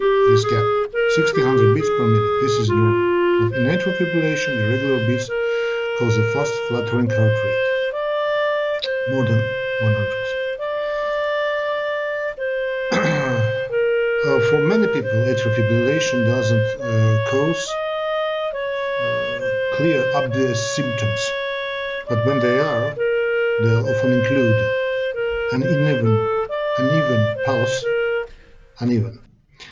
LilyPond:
\new Staff \with { instrumentName = "clarinet" } { \time 4/4 \tempo 4 = 68 g'8 gis'8 ais'8 g'8 gis'4 f'4 | c''2 ais'2 | c''4 d''4 c''2 | d''2 c''4. ais'8~ |
ais'4 c''2 cis''4 | dis''4 cis''4 c''4 cis''4~ | cis''4 d''4 ais'4 c''4~ | c''8 ais'8 c''8 a'8 d''4 c''8 ais'8 | }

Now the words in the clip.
this gap. 60 100 beats per minute this is normal. But in atrial fibrillation irregular beats cause a fast fluttering heart rate more than 100 Uh, for many people, atrial fibrillation doesn't uh, cause clear, obvious symptoms, but when they are, they'll often include an uneven, uneven pulse, uneven,